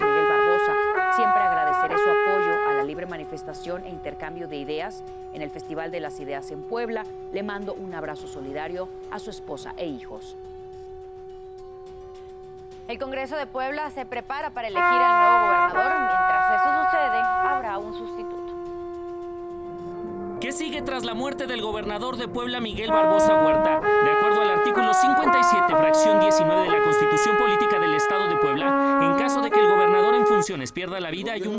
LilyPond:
\new Staff \with { instrumentName = "trombone" } { \time 4/4 \tempo 4 = 63 gis'4 fis'4 gis'4 fis'4~ | fis'1~ | fis'1~ | fis'2.~ fis'8 f'8~ |
f'8 fis'2 f'4.~ | f'1 | dis'4 gis'4 fis'8 f'8 dis'4 | gis'2 cis'4 gis'4 | }